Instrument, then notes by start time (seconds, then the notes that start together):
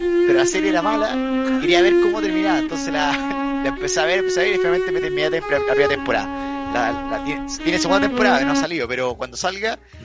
viola
0.00 F4
0.52 D#4
0.80 D4
1.10 C4
1.62 F4
2.14 D#4
2.70 C#4
3.76 F#4
5.41 G#4
5.95 C#4
7.59 D#4
7.85 C#4
8.11 B3
8.38 C#4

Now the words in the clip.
pero la serie era mala, quería ver cómo terminaba. Entonces la, la empecé a ver, empecé a ver y finalmente me terminé la, la primera temporada. La, la tiene, tiene segunda temporada, no ha salido, pero cuando salga,